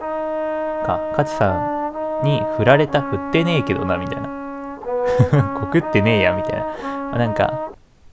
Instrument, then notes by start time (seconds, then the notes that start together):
trombone
0.00 D#4
1.46 D4
1.92 D#4
2.87 C#4
4.84 B3
5.31 C#4
5.81 D#4
6.80 C#4
7.22 D#4